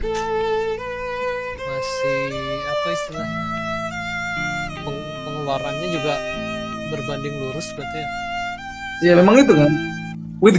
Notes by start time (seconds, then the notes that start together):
0.01 A4
0.77 B4
1.58 C5
2.30 D5
3.13 E5
3.91 F5
4.68 D#5
7.81 F5
8.57 G5